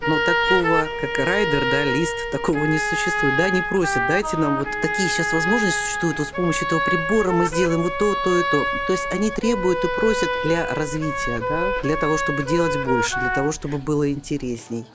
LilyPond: \new Staff \with { instrumentName = "oboe" } { \time 4/4 \tempo 4 = 142 ais'4. a'8 ais'2~ | ais'2 gis'2~ | gis'4 g'4 dis'4 gis'4~ | gis'2. cis''4~ |
cis''4~ cis''16 a'8 b'8 cis''4.~ cis''16~ | cis''2~ cis''16 b'4.~ b'16~ | b'2 cis''4 b'4 | cis''4. b'4 ais'8 fis'4 | }